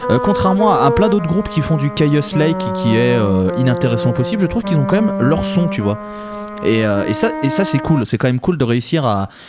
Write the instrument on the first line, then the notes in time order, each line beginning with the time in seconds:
bassoon
0.00 B3
0.57 A#3
1.16 G#3
2.30 F#3
3.44 F3
4.62 G3
5.77 G#3
6.94 D#4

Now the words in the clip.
contrairement à, plein d'autres groupes qui font du chaos like qui, qui est inintéressant possible je trouve qu'ils ont quand même leur son tu vois et, et, ça, c'est cool, c'est quand même cool de réussir à,